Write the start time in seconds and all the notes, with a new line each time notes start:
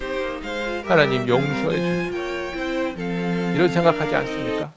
0.00 C4 D#4 G4 C5
0.20 A#3
0.42 G#3 C5 F5
0.65 F4
0.82 G3 G4 A#4 E5
1.27 F3 C4 G#4 F5
1.46 G3 A#4
1.67 F3 F4 C5 G#5
2.10 A#3 C#5 G5
2.52 C4 E4 C5
2.94 F3 C4 A4 F5
3.79 A#3 D4 A#4
4.22 C4 D#4 D#5
4.44 A4